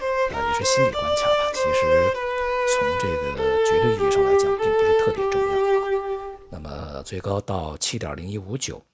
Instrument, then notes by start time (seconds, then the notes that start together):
violin
0.00 C5
0.33 A#4
0.61 C5
0.93 D5
1.55 C5
2.14 B4
3.37 A4
3.98 G4
4.58 A4
5.15 G4